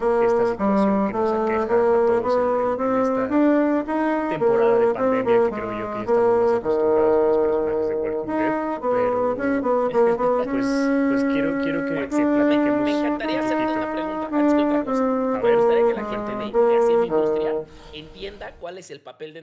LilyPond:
\new Staff \with { instrumentName = "bassoon" } { \time 4/4 \tempo 4 = 109 ais4 g4 a4 ais4 | b4 c'4 d'4 dis'4 | ais4 c'8 ais8 gis4 ais4 | dis2. dis'4 |
b4 cis'8 b8 ais8 b8 cis'4~ | cis'2 d'2 | dis'2 d'4 c'4 | ais4 gis4 ais4 dis4 | }